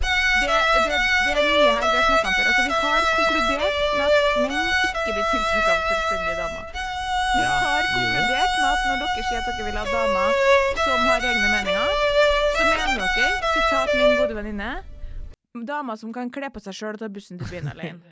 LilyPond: \new Staff \with { instrumentName = "violin" } { \time 4/4 \tempo 4 = 134 fis''4 e''4 fis''4 d''4 | e''4 fis''4 e''2 | d''2 fis''4 e''4~ | e''2. fis''4~ |
fis''1~ | fis''2 cis''2 | e''4 fis''4 d''2 | e''8 fis''16 g''16 fis''4 e''4 d''4 | }